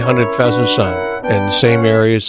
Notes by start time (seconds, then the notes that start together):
0.00 C#4 E4 A#4 C#5
0.41 D4 F#4 B4
0.81 C#4 E4 A#4 F#5
1.21 B3 D4 B4 G5
1.61 A#3 C#4 C#5 F#5
1.83 E5